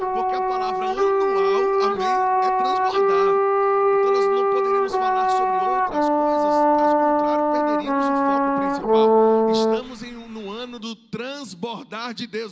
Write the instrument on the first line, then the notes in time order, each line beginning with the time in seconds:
trombone
0.00 F#4
0.97 G4
1.95 F#4
2.93 G4
4.91 F#4
5.91 D4
7.83 C#4
8.83 A3